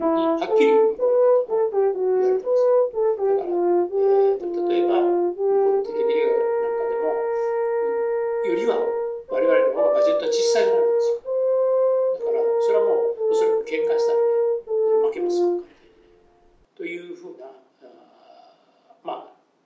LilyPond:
\new Staff \with { instrumentName = "horn" } { \time 4/4 \tempo 4 = 123 e'4 a'4 b'4 a'8 g'8 | fis'4 b'4 a'8 g'8 f'4 | g'4 f'2 g'4 | ais'1~ |
ais'2. c''4 | d''4 ais'2 c''4~ | c''4 ais'2 a'4 | ais'2 a'4 f'4 | }